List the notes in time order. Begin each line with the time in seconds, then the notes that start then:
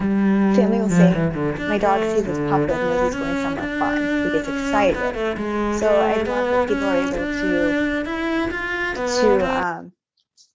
0.00 G3
0.89 F3
1.14 E3
1.34 D3
1.57 D4
1.80 A3
2.25 D3
2.69 B3
3.12 C#4
3.59 D4
4.44 C#4
4.95 B3
5.14 A3
5.37 G#3
5.82 A3
6.26 B3
6.68 C#4
7.17 D4
8.05 E4
8.51 F4
8.95 B3
9.41 C4